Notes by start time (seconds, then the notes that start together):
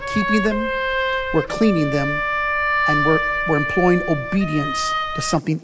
0.00 C#5
0.50 C5
1.48 D5
4.39 D#5